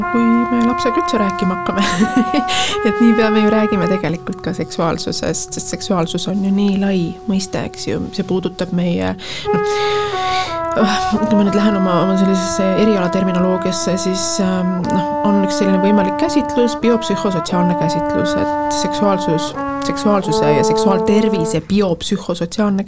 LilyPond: \new Staff \with { instrumentName = "trombone" } { \time 4/4 \tempo 4 = 89 f'2. fis'4 | gis'2 fis'2~ | fis'1~ | fis'2 gis'4 fis'8 e'8 |
fis'8 dis'8 e'2.~ | e'2 d'2~ | d'4 e'4 d'2~ | d'4 cis'4 a2 | }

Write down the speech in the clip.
kui me lapsega üldse rääkima hakkame et niipea me ju räägime tegelikult ka seksuaalsusest, sest seksuaalsus on ju nii lai mõiste, eks ju, see puudutab meie noh, oh, kui ma nüüd lähen oma, oma sellisesse erialaterminoloogiasse, siis ähm, noh, on üks selline võimalik käsitlus, biopsühhosotsiaalne käsitlus, et seksuaalsus, seksuaalsuse ja seksuaaltervise biopsühhosotsiaalne